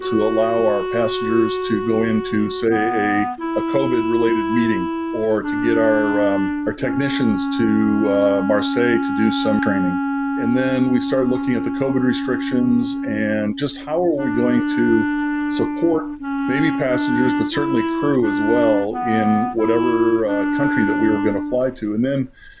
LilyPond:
\new Staff \with { instrumentName = "clarinet" } { \time 4/4 \tempo 4 = 89 fis'1 | b4 e'2. | d'2 cis'2~ | cis'1~ |
cis'1~ | cis'4 d'2. | cis'4 d'4 e'4 d'4 | b4 e'4 d'2 | }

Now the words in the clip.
to allow our passengers to go into, say, a, a COVID related meeting or to get our, um, our technicians to uh, Marseille to do some training. And then we started looking at the COVID restrictions and just how are we going to support maybe passengers, but certainly crew as well in whatever uh, country that we were going to fly to. And then